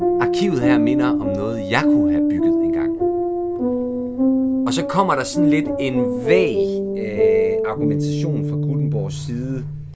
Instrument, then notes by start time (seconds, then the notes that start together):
tuba
0.00 F4
0.60 D4
1.22 C#4
1.79 D4
2.38 E4
2.99 F4
3.59 B3
4.17 C4
4.76 C#4
5.33 D4
5.65 C#4
5.94 B3
6.23 A3
6.52 G3
7.16 A3
7.75 D3